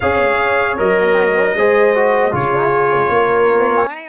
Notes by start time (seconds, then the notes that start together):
0.00 C#4 G#4 C#5 F5
0.77 F#3 A#4 D#5
1.54 G#3 G#4 C5
1.95 F#4
2.31 C#3 F4 G#4 C#5
3.09 A#3 A#4